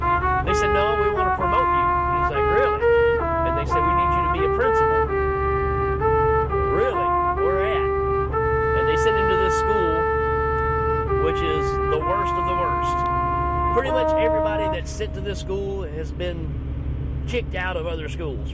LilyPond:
\new Staff \with { instrumentName = "trombone" } { \time 4/4 \tempo 4 = 130 f'8 fis'8 gis'4. fis'8 f'4~ | f'4 gis'4 ais'4 e'4 | f'4. g'8 a'4 g'4~ | g'4 a'4 g'4 f'4 |
g'2 a'2~ | a'1 | g'2 f'2~ | f'2 dis'2 | }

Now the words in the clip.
they said, no, we want to promote you. He's like, really? And they said, we need you to be a principal. Really? Where at? And they sent him to this school, which is the worst of the worst. Pretty much everybody that's sent to this school has been kicked out of other schools,